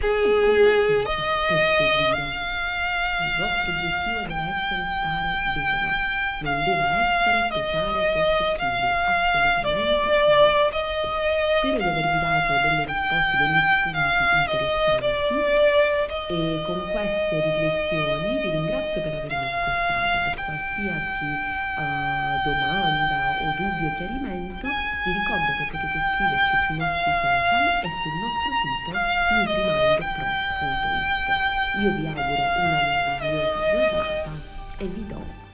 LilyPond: \new Staff \with { instrumentName = "violin" } { \time 4/4 \tempo 4 = 56 gis'4 dis''4 f''2 | g''2 f''4 dis''4 | f''4 d''4 dis''4 f''4 | g''4 f''8 dis''8 d''4 dis''4~ |
dis''2 f''4 g''4~ | g''2. gis''4 | g''4 f''4 ais''4 f''8 dis''8 | g''2 f''4 dis''4 | }